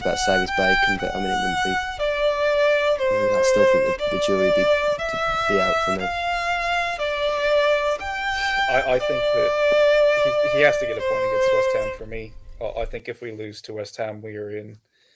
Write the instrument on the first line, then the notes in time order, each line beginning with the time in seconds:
violin
0.00 F#5
0.47 G5
0.98 F#5
1.98 D5
2.98 C5
3.99 D5
4.98 E5
6.00 F5
6.98 D5
8.00 G5
8.99 D5
10.99 C5